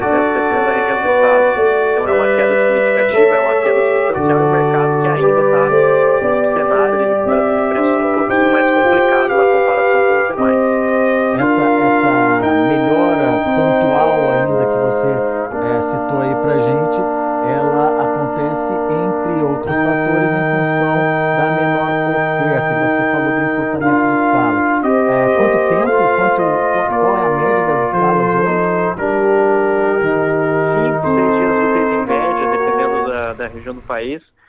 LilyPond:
<<
  \new Staff \with { instrumentName = "trumpet" } { \time 4/4 \tempo 4 = 58 d''2 e''2 | d''2. e''4 | g''4 f''4 dis''4 f''4 | g''2 f''2~ |
f''2. g''4~ | g''2. f''4 | dis''4 f''8 dis''8 d''4 c''4 | ais'2 c''4 cis''4 | }
  \new Staff \with { instrumentName = "horn" } { \time 4/4 a'4 b'8 d''4. cis''4 | a'4 b'8 c''8 d''4. c''16 b'16 | c''4 b'4 c''4 ais'4~ | ais'4 c''2 ais'4~ |
ais'1~ | ais'1 | c''2 ais'4 a'4 | g'2 a'4 ais'4 | }
  \new Staff \with { instrumentName = "trombone" } { \time 4/4 fis'2 b'4 a'8 g'8 | fis'4 g'2.~ | g'2. f'4 | dis'2. d'4~ |
d'2. dis'4~ | dis'2. f'4 | g'4 f'2~ f'8 dis'8 | d'4 dis'2 f'8 fis'8 | }
  \new Staff \with { instrumentName = "tuba" } { \time 4/4 d'8 cis'8 b8 a8 g4 a4 | d4 g8 a8 b8 g8 c'8 d'8 | dis'8 f'8 g'4 c'4 d'4 | dis'8 d'8 c'8 ais8 gis4 ais4~ |
ais2. dis4~ | dis2 dis'4 d'4 | c'8 ais8 a4 ais4 f4 | g4 dis4 c'4 ais4 | }
>>